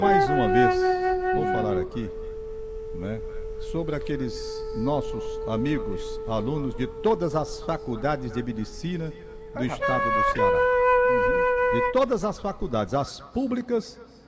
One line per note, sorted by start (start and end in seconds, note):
0.00 0.26 G4
0.26 1.84 F#4
1.84 9.80 A4
9.80 10.33 C#5
10.37 11.96 B4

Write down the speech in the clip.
mais uma vez vou hum. falar aqui né, sobre aqueles nossos amigos, alunos de todas as faculdades de medicina do estado do Ceará. Uhum. De todas as faculdades, as públicas